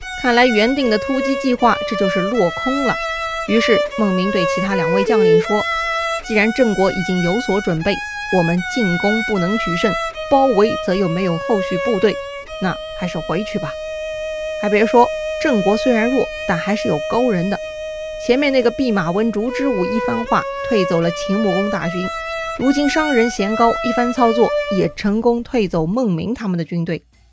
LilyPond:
\new Staff \with { instrumentName = "violin" } { \time 4/4 \tempo 4 = 77 fis''4 cis''4 d''4 e''4~ | e''8 d''8 cis''4 b'8 a'8 e''4 | fis''2 gis''4 fis''4 | e''4 dis''4 cis''2 |
dis''1~ | dis''1~ | dis''4 b'4 cis''4 d''4 | e''4 fis''4 e''4 d''4 | }